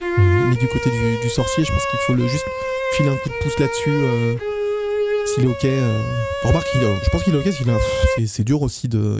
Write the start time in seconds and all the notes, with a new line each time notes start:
0.00 F4
0.54 A#4
1.36 C5
1.61 C#5
2.18 C5
3.27 A#4
4.39 G#4
5.46 C#5
7.66 C5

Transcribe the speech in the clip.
Mhm. mais du côté du, du sorcier, je pense qu'il faut le, juste filer un coup de pouce là-dessus. euh, s'il est ok, euh. remarque, il, a- je pense qu'il est ok. parce qu'il a- pff, c'est, dur aussi de.